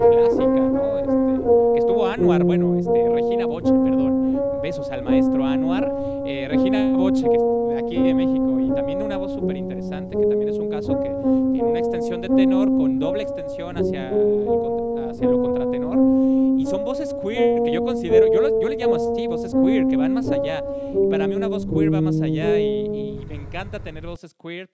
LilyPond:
\new Staff \with { instrumentName = "tuba" } { \time 4/4 \tempo 4 = 83 ais8 c'8 cis'8 c'8 ais4 f4 | ais4 c'4 cis'4 c'4 | cis'4 c'4 ais4 c'4 | cis'4 fis4 gis4 cis'8 c'8 |
ais4 c'4 cis'4 fis8 gis8 | ais4 b4 c'4 cis'4 | ais4 a4 ais4 c'4 | cis'4 g4 dis4 gis4 | }